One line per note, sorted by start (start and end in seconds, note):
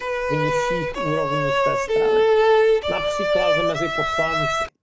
0.00 0.93 B4
0.94 1.87 C#5
1.87 2.81 A4
2.82 3.74 D5
3.74 4.67 E5